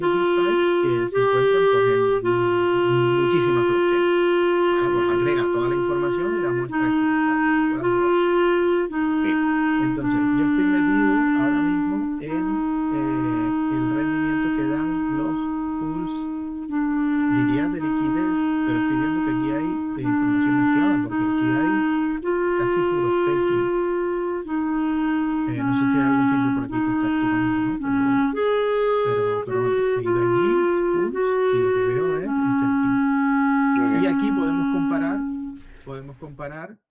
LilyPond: \new Staff \with { instrumentName = "clarinet" } { \time 4/4 \tempo 4 = 54 f'4 g'4 f'2~ | f'2 dis'4 f'4 | dis'4 d'2 dis'4~ | dis'2. d'4 |
dis'2 d'4 dis'4 | f'2 dis'4 cis'4 | dis'4 cis'8 gis'4 fis'8 f'4 | fis'4 cis'2. | }